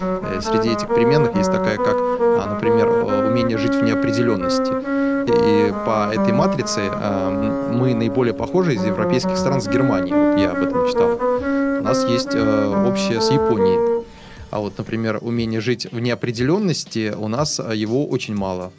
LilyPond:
\new Staff \with { instrumentName = "bassoon" } { \time 4/4 \tempo 4 = 137 fis8 gis8 a8 gis8 ais4 fis4 | b4 ais8 gis8 ais4 c'4 | cis'2 c'4 cis'4 | ais4 gis4 g4 gis4 |
cis1 | fis8 f8 fis4 cis'4 d'4 | cis'8 b8 ais8 b8 cis'4 c'4 | cis'4 g4 a4 ais4 | }